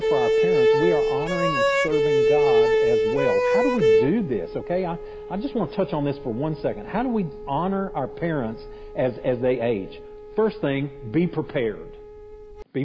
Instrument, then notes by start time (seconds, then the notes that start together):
violin
0.00 A4
1.26 C#5
1.89 A4
3.16 B4
3.79 A4
4.10 G#4